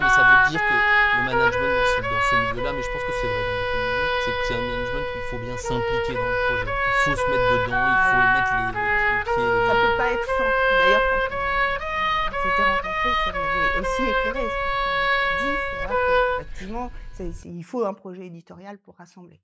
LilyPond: \new Staff \with { instrumentName = "oboe" } { \time 4/4 \tempo 4 = 117 fis'4 gis'4. ais'8 b'4 | cis''4 b'2.~ | b'2. ais'4 | b'4 cis''4 b'4 fis'4~ |
fis'4 gis'4 ais'2 | c''2 cis''4 dis''4 | cis''4 dis''4 cis''4 c''4 | cis''2. b'4 | }